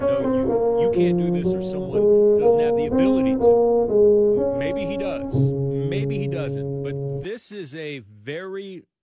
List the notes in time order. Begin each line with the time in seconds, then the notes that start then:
0.00 C#4
0.23 C4
0.48 A#3
0.94 F3
1.43 F#3
1.93 G#3
2.41 A#3
2.91 C4
3.40 A#3
3.88 G#3
4.36 C#4
5.33 C#3